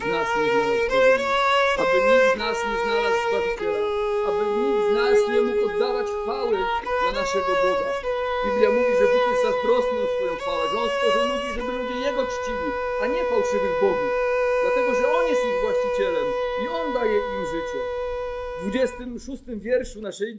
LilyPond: \new Staff \with { instrumentName = "violin" } { \time 4/4 \tempo 4 = 101 ais'4. c''8 cis''4 c''4 | ais'2 gis'2~ | gis'2. ais'8 b'8 | cis''4. b'2~ b'8~ |
b'4. cis''2 b'8~ | b'1~ | b'1~ | b'1 | }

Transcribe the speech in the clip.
z nas nie znalazł zbawienia, aby nikt z nas nie znalazł zbawiciela, aby nikt z nas nie mógł oddawać chwały dla naszego Boga. Biblia mówi, że Bóg jest zazdrosny o swoją chwałę, że On stworzył ludzi, żeby ludzie Jego czcili, a nie fałszywych bogów. Dlatego, że On jest ich właścicielem i On daje im życie. W 26 wierszu naszej